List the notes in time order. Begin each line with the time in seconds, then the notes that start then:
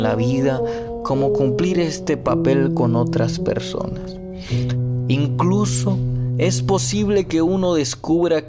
0.00 B3
0.55 A#3
1.13 G#3
1.67 F#3
2.25 E3
3.36 F#3
4.50 B2